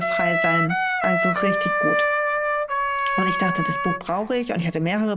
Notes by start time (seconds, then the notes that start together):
0.00 E5
0.69 F#5
1.01 E5
1.35 D5
2.68 C#5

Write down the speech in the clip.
frei sein. Also richtig gut. Und ich dachte, das Buch brauche ich und ich hatte mehrere